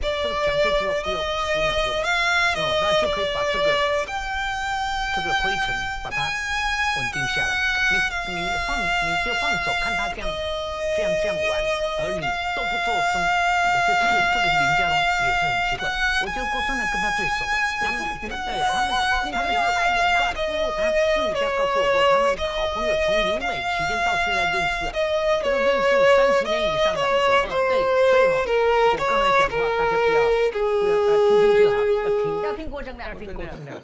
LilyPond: \new Staff \with { instrumentName = "violin" } { \time 4/4 \tempo 4 = 59 d''4 dis''4 f''8 dis''8 d''4 | g''2 gis''4 fis''4 | f''2 dis''2 | f''2.~ f''8 fis''8 |
gis''2 fis''4 f''4 | dis''4 cis''4 dis''4 f''4~ | f''8 dis''8 cis''4 dis''8 cis''8 c''4 | ais'8 cis''8 ais'4 gis'2 | }